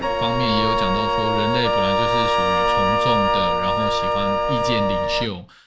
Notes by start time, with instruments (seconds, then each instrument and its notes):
0.00 cello A#3, trombone F4, saxophone C#5, oboe A#5
1.62 saxophone D5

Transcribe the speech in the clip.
方面也有讲到说，人类本来就是属于从众的，然后喜欢意见领袖，